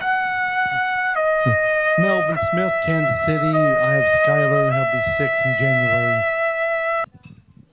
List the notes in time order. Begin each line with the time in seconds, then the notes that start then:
0.00 F#5
1.15 D#5
2.35 E5
3.52 D#5
4.70 E5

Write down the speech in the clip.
Melvin Smith, Kansas City. I have Skylar. He'll be six in January.